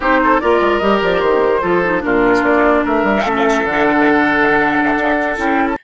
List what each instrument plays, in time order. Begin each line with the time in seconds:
0.00 bassoon C4, clarinet D#4, oboe G4, flute C5
0.23 oboe A4
0.40 bassoon A#3, clarinet F4, oboe A#4, flute D5
0.60 bassoon G#3
0.78 bassoon G3, clarinet G4, flute D#5
1.02 bassoon F3, flute D5
1.20 bassoon D#3, flute C5
1.61 bassoon F3, clarinet F4, oboe A4
1.84 clarinet D#4
1.99 bassoon A#2, clarinet D4, oboe F4, flute A#4
2.42 bassoon A#3, flute D5
2.84 bassoon A3, oboe A#4, flute E5
3.03 bassoon G3
3.24 bassoon A3, clarinet C#4, oboe A4
3.64 bassoon D3, clarinet D4, flute F#5
4.96 bassoon D4
5.36 bassoon C#4, clarinet E4, flute G5
5.69 flute A5